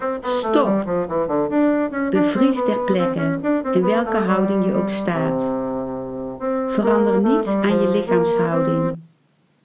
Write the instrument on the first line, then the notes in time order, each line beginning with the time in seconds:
bassoon
0.00 C4
0.22 B3
0.42 A3
0.63 G3
0.85 F3
1.08 E3
1.27 D3
1.49 D4
1.90 C#4
2.13 D4
2.34 C4
2.54 B3
2.97 C4
3.16 C#4
3.42 D4
3.63 C4
3.81 B3
4.05 A3
4.26 G3
5.12 C3
6.39 C4
6.82 A#3
7.22 A3
7.45 G3
7.67 F3
8.06 A#3
8.50 C4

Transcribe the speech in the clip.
Stop. Bevries ter plekke, in welke houding je ook staat. Verander niets aan je lichaamshouding.